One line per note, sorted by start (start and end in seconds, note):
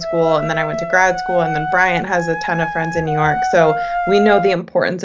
0.00 1.01 E5
1.01 2.03 F#5
2.05 3.05 G#5
3.05 3.54 F#5
3.54 4.56 F5